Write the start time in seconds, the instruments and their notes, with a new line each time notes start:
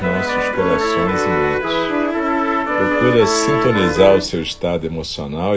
0.00 bassoon G#3, cello B3, trumpet B4 E5
0.27 trumpet D5
0.54 bassoon A3, cello C#4, trumpet C#5
0.79 cello E4, trumpet A4
1.07 bassoon D3, cello F#4, trumpet B4
1.61 bassoon E3, cello E4, trumpet G#4
1.88 bassoon D4
2.13 bassoon C#4, trumpet A4
2.65 bassoon B3, cello D4, trumpet D5
2.90 trumpet G#4
3.18 bassoon A3, cello E4, trumpet A4 C#5
3.68 bassoon D3, cello F4, trumpet B4
3.95 bassoon E3, cello E4, trumpet G#4
4.10 cello D4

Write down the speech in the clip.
nossos corações e mentes. Procura sintonizar o seu estado emocional